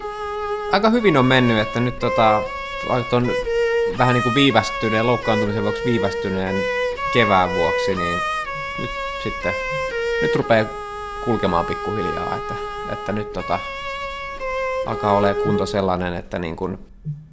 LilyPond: \new Staff \with { instrumentName = "viola" } { \time 4/4 \tempo 4 = 121 gis'2 cis''2 | c''4 cis''4. b'8 ais'4 | dis''4 cis''4. b'8 ais'4~ | ais'4 b'4 cis''4 b'4 |
dis''4 cis''2 c''4 | ais'4 gis'2.~ | gis'2. cis''4~ | cis''4 c''4 gis'2 | }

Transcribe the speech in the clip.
Aika hyvin on mennyt, että nyt tota, on vähän niin kuin viivästyneen, loukkaantumisen vuoksi viivästyneen kevään vuoksi, niin nyt sitten, nyt rupeaa kulkemaan pikkuhiljaa, että, että nyt tota, alkaa olemaan kunto sellainen, että niin kuin,